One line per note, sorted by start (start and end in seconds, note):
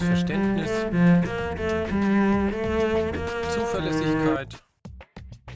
0.00 0.30 F3
0.31 0.62 G3
0.63 0.91 A3
0.91 1.23 F3
1.25 1.56 A#3
1.57 1.88 A3
1.90 2.51 G3
2.51 3.14 A3
3.15 3.78 A#3
3.78 4.36 D#3